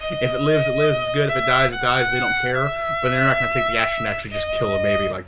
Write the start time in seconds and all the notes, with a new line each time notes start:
0.00 D#5
1.27 E5
1.71 F#5
2.54 E5
4.31 D#5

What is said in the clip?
If it lives, it lives. It's good. If it dies, it dies. They don't care. But they're not going to take the action to actually just kill a baby like